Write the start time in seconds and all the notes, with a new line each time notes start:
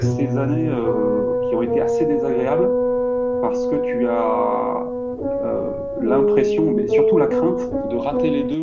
0.00 B2
0.82 B3
1.66 A#3
2.46 B3
5.21 C#4
6.04 G#3
6.89 A3
7.29 B3
7.71 C#4
8.12 B3